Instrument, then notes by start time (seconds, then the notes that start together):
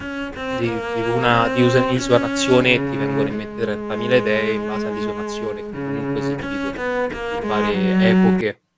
cello
0.00 C#4
0.36 C4
0.64 A#3
1.31 C4
1.98 C#4
2.64 C#3
3.31 G#3
5.73 C#3
6.41 C#4
6.76 B3
7.13 A#3
7.42 G#3
7.73 F#3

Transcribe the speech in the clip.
di, di una di isonazione e ti vengono in mente 30.000 idee in base all'isonazione che comunque si dividono in varie epoche,